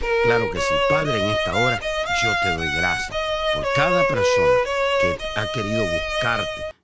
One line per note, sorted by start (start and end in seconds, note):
0.01 0.53 A#4
0.55 1.05 C#5
1.05 1.53 D#5
1.53 1.78 F5
1.81 2.05 D#5
2.05 2.57 F5
2.57 3.09 F#5
3.11 3.63 D#5
3.63 4.14 C#5
4.14 4.65 B4
4.65 5.17 C#5
5.19 6.71 D#5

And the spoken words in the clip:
Claro que sí, Padre, en esta hora yo te doy gracias por cada persona que ha querido buscarte